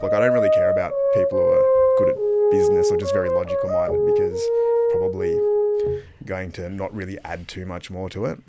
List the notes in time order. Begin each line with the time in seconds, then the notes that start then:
0.00 D#5
0.88 C#5
1.30 C5
2.16 G#4
3.01 C#5
3.22 C5
3.46 C#5
3.68 D#5
3.88 G#4
4.31 A#4
5.16 G#4